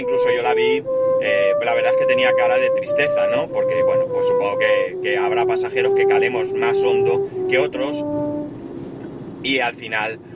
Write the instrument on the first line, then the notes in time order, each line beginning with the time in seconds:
horn
0.00 B4
0.42 A4
0.84 C5
1.24 D5
1.65 C5
2.85 D5
3.49 C5
4.08 B4
4.49 C5
4.90 F#4
5.70 G4
6.30 F#4
6.47 G4
7.31 F#4
7.72 D4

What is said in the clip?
incluso yo la vi eh, la verdad es que tenía cara de tristeza, ¿no? Porque, bueno, pues supongo que, habrá pasajeros que calemos más hondo que otros y al final,